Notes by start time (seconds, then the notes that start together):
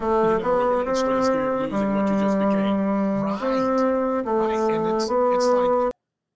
0.00 A3
0.42 B3
0.85 C4
1.71 G3
3.39 C4
4.24 A3
5.07 B3